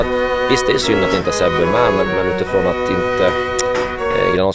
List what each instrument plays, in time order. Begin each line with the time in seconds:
0.00 bassoon B2, cello B3, violin F#4, oboe D#5
0.41 bassoon B3
0.81 bassoon A#3, cello C#4, oboe E5
1.20 bassoon G#3, cello G#4, violin B4, oboe D#5
1.43 cello F#4
1.62 bassoon E3, cello G#4, oboe C#5
2.04 bassoon F#3, cello F#4, violin A#4
2.45 bassoon B2, violin B4, oboe D#5
3.59 bassoon B3
3.97 bassoon A#3, violin C#5, oboe C#5